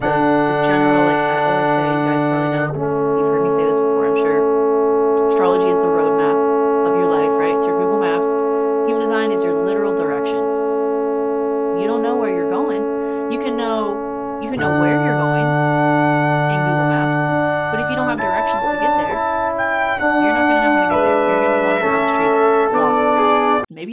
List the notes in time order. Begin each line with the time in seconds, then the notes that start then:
0.00 D3 D4 A4 F#5
2.71 A3 C#4 E5
14.56 D3 D4 F#5
17.28 D4
18.16 C#4 E4 A5
18.64 D4
19.11 E4
19.57 G5
19.99 D4 F#5
20.90 G#3 B4 E5
21.80 A3 C#4 A4
22.70 B3 D4 D5
23.16 G#4